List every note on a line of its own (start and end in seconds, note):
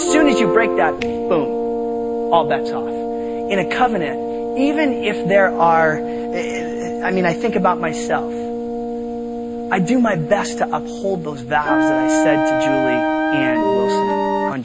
0.00 0.99 C4
0.00 0.97 F4
0.00 0.99 A4
0.00 11.62 F5
0.98 11.63 A#3
0.98 11.63 D4
0.98 14.53 A#4
11.65 14.06 D#4
11.65 13.60 D#4
11.65 13.54 G5
13.54 14.50 A#5
13.60 14.53 G3
14.06 14.53 D4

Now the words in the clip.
soon as you break that, boom, all bets off. In a covenant, even if there are, I mean, I think about myself. I do my best to uphold those vows that I said to Julie Ann Wilson on